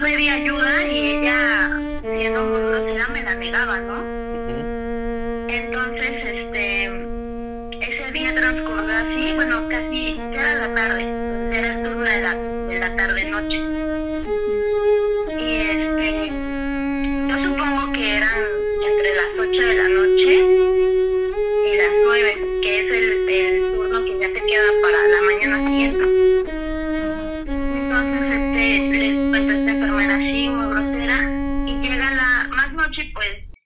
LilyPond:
\new Staff \with { instrumentName = "viola" } { \time 4/4 \tempo 4 = 59 d'2 a4 ais4~ | ais1 | dis'2 ais2~ | ais4 dis'4 gis'4 dis'4 |
cis'2 gis'4 fis'4~ | fis'4 gis'4 fis'2 | gis'4 cis'8 fis'8 dis'4 cis'4~ | cis'1 | }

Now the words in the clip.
pedí ayuda y ella, siendo muy grosera, me la negaba, ¿no? Entonces, este, ese día transcurrió así, bueno, casi, ya era la tarde, pues ya era el turno de la, de la tarde-noche. Y este, yo supongo que eran entre las 8 de la noche y las 9, que es el, el turno que ya te queda para la mañana siguiente. Ajá. Entonces, este, les cuento a esta enfermera así, muy grosera, y llega la más noche pues,